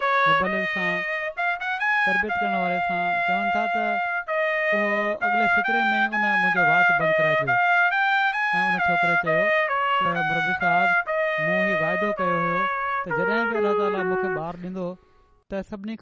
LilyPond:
\new Staff \with { instrumentName = "trumpet" } { \time 4/4 \tempo 4 = 133 cis''4 dis''2 f''8 fis''8 | gis''4 f''2.~ | f''4. dis''2 f''8~ | f''8 g''4 gis''4 f''4 dis''8~ |
dis''8 f''4 g''4 gis''4 f''8~ | f''8 dis''4 cis''4 fis''4 f''8~ | f''8 dis''2~ dis''8 cis''4~ | cis''4 ais'4 gis'4 fis'4 | }